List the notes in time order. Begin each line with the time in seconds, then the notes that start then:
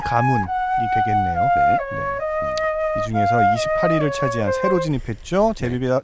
0.00 G#5
0.45 F#5
1.35 F5
1.78 C#5
2.19 D#5
3.13 F5
3.55 D#5
3.99 C#5
4.45 C5